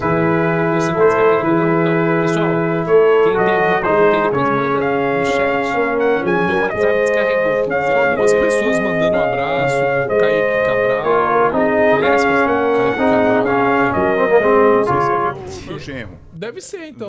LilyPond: <<
  \new Staff \with { instrumentName = "trumpet" } { \time 4/4 \tempo 4 = 125 b'2 c''4 b'4~ | b'2 cis''4 dis''4 | c''4 cis''4 f''2~ | f''8 fis''8 gis''4 dis''2 |
f''4 dis''2 f''4~ | f''4 dis''2 cis''4 | dis''4 f''4 fis''2 | f''4 dis''2 cis''4 | }
  \new Staff \with { instrumentName = "horn" } { \time 4/4 gis'2 a'4 gis'4~ | gis'2 a'2 | gis'1 | ais'4 gis'8 ais'8 c''2 |
cis''4 c''4 dis''4. cis''8~ | cis''4 c''2 ais'4 | gis'2 ais'4 gis'4~ | gis'4 ais'4 gis'2 | }
  \new Staff \with { instrumentName = "trombone" } { \time 4/4 e'1~ | e'2. fis'4 | dis'4 cis'2.~ | cis'2 gis'2~ |
gis'1~ | gis'2. f'4 | dis'4 cis'2 dis'4 | cis'4. c'16 ais16 c'4 f'4 | }
  \new Staff \with { instrumentName = "tuba" } { \time 4/4 e2 a4 e4~ | e2 a4 fis4 | gis4 cis2 cis'4 | ais4 f8 fis8 gis2 |
cis'4 gis4 c'4 cis'4 | cis4 gis2 ais4 | c'4 cis'4 ais4 c'4 | cis'4 fis4 gis4 cis4 | }
>>